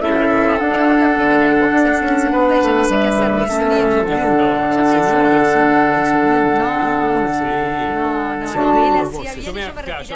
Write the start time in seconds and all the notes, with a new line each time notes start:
0.00 C#4 E4 A4 E5
0.58 D4 F#5
1.17 D3
1.71 D4
2.01 C#4
2.31 B3 B4
2.61 A3
2.89 G3 E5
3.47 A3 C#4 A4
4.04 D3 D4 F#5
8.52 D4 F#4 A5